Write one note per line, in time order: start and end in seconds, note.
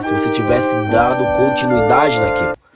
0.00 0.85 D#4
0.00 0.88 G4
0.00 0.43 A#4
0.00 1.69 G5
0.43 0.85 C5
0.87 1.72 B3
0.87 2.54 D4
0.87 2.14 D5
1.69 2.54 A3
1.69 2.54 F5
2.14 2.54 C5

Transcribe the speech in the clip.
Se você tivesse dado continuidade naquilo,